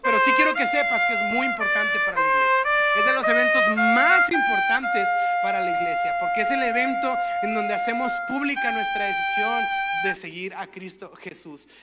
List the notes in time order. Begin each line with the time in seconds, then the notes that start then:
0.03 C5
0.54 F5
1.59 D5
2.15 C5
2.64 D5
3.22 D#5
3.76 F5
4.32 G5
4.81 F5
8.55 G5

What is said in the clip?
Pero sí quiero que sepas que es muy importante para la iglesia. Es de los eventos más importantes para la iglesia, porque es el evento en donde hacemos pública nuestra decisión de seguir a Cristo Jesús.